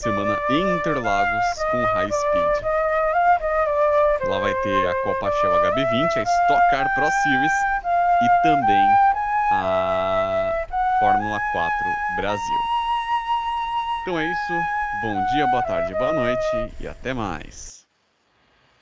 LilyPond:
\new Staff \with { instrumentName = "flute" } { \time 4/4 \tempo 4 = 115 d''2 f''4 dis''4 | d''4 dis''4 f''8 dis''8 d''4 | c''2 d''4 e''4 | f''4 g''2 f''4~ |
f''8 g''4 gis''4 e''4.~ | e''8 fis''4 gis''2 ais''8~ | ais''2. gis''4~ | gis''4 fis''4 e''8 dis''4. | }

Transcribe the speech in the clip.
semana em Interlagos com High Speed. Lá vai ter a Copa Shell HB20, a Stock Car Pro Series e também a Fórmula 4 Brasil. Então é isso. Bom dia, boa tarde, boa noite e até mais.